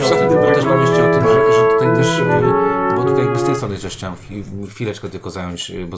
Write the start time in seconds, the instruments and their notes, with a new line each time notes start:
0.00 tuba G#3, trombone B3, horn B4, trumpet E5
0.31 tuba F#3, horn A4, trumpet D5
0.62 tuba E3, trombone E4, horn G#4, trumpet C#5
0.91 trumpet D5
1.21 tuba A3, horn A4, trumpet C#5
1.81 tuba E3, trumpet B4
2.15 horn G#4
2.26 trombone D4
2.41 tuba F#3, trombone C#4, trumpet A4
2.74 horn F#4
3.02 tuba C#3, trumpet G#4
3.30 horn F4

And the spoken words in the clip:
o tym, żadnym bo też pomyślcie o tym, Tak. że, że tutaj też, Niestety. y, bo tutaj jakby z tej strony też chciałem chwi- chwileczkę tylko zająć, y, bo